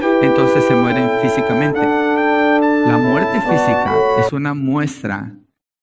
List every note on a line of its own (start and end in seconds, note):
0.00 0.86 E4
0.00 0.88 G4
0.00 0.86 B4
0.00 1.72 G5
0.86 1.72 C#4
0.86 1.74 E4
0.86 3.43 A4
1.73 3.01 D4
1.73 3.02 D4
1.73 2.16 F#5
2.16 2.59 G5
2.61 3.86 A5
3.01 3.44 C#4
3.01 3.45 E4
3.44 3.88 B3
3.44 4.29 F#4
3.44 3.87 D5
3.86 4.29 A3
3.86 4.29 C#5
3.86 4.29 B5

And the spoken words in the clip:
entonces se mueren físicamente? La muerte física es una muestra,